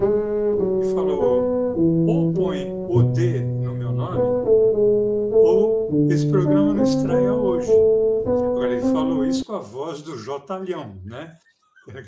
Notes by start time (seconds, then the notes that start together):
0.00 G#3
0.59 F#3
1.19 B3
1.75 E3
2.34 F#3
2.94 B2
4.15 B3
4.44 A3
4.72 G#3
5.31 A3
5.89 D3
6.45 D4
6.77 C4
7.09 B3
7.66 A3
8.25 B3
8.82 C4